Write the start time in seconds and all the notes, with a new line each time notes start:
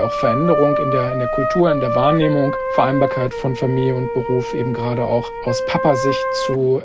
0.00 D5
1.06 D#5
1.65 D5
2.20 C5
3.30 A#4
5.46 C5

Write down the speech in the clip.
auch Veränderung in der, in der Kultur, in der Wahrnehmung, Vereinbarkeit von Familie und Beruf eben gerade auch aus Papasicht zu